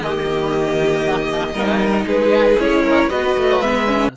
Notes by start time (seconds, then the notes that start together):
0.00 D#3 A#3 G4 D#5
1.53 G3 D#4 A#4
2.05 G#3 G#4 B4
2.58 C#4 E4 C#5
2.83 A#4
3.08 B3 F#4 B4 D#5
3.37 A3
3.60 G#3 B3 E5
3.87 C#4